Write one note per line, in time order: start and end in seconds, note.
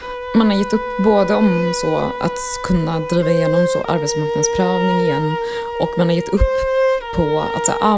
0.00 3.19 B4
3.21 3.83 C5
3.83 6.37 A#4
6.37 7.00 C5
7.00 7.96 A#4